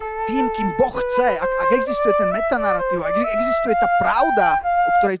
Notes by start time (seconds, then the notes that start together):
0.00 A4
0.93 B4
1.40 C5
1.86 D5
2.31 E5
2.56 D5
2.77 C5
3.02 D5
3.23 E5
3.66 F5
4.15 G5
4.62 F5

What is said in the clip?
tým, kým Boh chce, ak, ak existuje ten metanaratív, ak existuje tá pravda, o ktorej